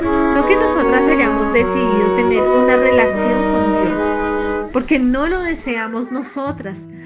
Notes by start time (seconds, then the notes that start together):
0.00 C#4 E4 G#4 C#5
0.40 B3 D#4
0.76 A#3 C#4 F#4
1.18 G#3 G#4
1.56 F#3 F#4 A#4
2.34 B3 B4 D#5
3.09 G3 D#4 A#4
3.88 G#3 G#4 B4